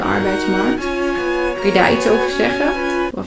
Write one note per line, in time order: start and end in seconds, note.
0.00 0.77 D#4
0.00 0.78 F#4
0.00 0.78 A#4
0.00 0.77 F#5
0.77 1.16 C#4
0.77 1.54 F4
0.77 2.74 C#5
0.77 1.55 G#5
1.17 1.56 B3
1.54 1.93 A#3
1.54 2.71 F#4
1.54 1.95 A#5
1.93 2.30 B3
1.93 3.11 G#5
2.30 3.08 C#4
2.74 3.11 F4
2.74 3.11 B4